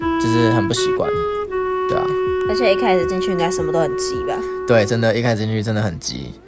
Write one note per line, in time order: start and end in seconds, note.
0.00 0.73 E4
0.73 0.97 F#4
1.01 1.47 G#4
1.47 5.06 F#4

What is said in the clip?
就是很不习惯，对啊，而且一开始进去应该什么都很急吧？对，真的，一开始进去真的很急，